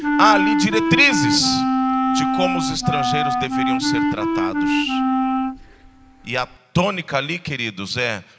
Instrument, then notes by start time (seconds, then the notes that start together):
clarinet
0.00 D4
0.68 E4
1.06 D4
1.39 C4
2.80 B3
3.47 C4
3.80 D4
4.17 E4
4.51 D4
4.85 C4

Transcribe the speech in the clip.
há ali diretrizes de como os estrangeiros deveriam ser tratados. E a tônica ali, queridos, é: